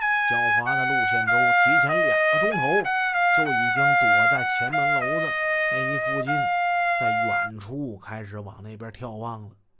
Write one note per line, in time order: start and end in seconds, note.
0.00 0.62 G#5
0.65 1.26 F#5
1.26 1.88 F5
1.88 2.51 D#5
2.51 2.82 G#5
2.84 3.13 F#5
3.13 3.45 F5
3.45 3.76 F#5
3.76 4.38 F5
4.38 4.69 F#5
4.72 5.00 F5
5.00 6.25 D#5
6.27 7.51 F5